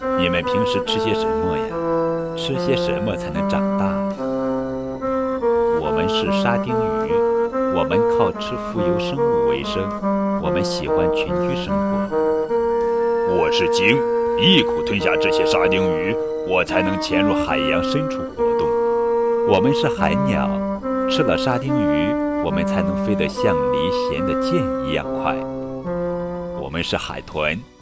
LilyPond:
\new Staff \with { instrumentName = "bassoon" } { \time 4/4 \tempo 4 = 72 c'8 b8 a4 e4 f4 | g4 c4 c'8 ais8 a8 g8 | a8 ais8 c'8 ais8 gis8 f8 ais8 gis8 | g8 f8 dis8 f8 g8 dis8 ais4~ |
ais2 dis2 | dis'8 d'8 c'4 ais2 | g4 c'4 d'4 g4 | b4 c'4 c4 f4 | }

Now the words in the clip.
你们平时吃些什么呀？吃些什么才能长大呀？我们是沙丁鱼，我们靠吃浮游生物为生，我们喜欢群居生活。我是鲸，一口吞下这些沙丁鱼。我才能潜入海洋深处活动。我们是海鸟，吃了沙丁鱼，我们才能飞得像离弦的箭一样快。我们是海豚，